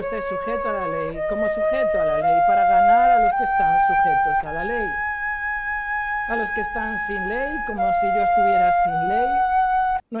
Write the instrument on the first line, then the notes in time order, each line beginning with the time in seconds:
flute
0.00 C#5
1.13 D#5
2.21 F5
3.31 G5
4.45 G#5
7.77 F5
8.87 F#5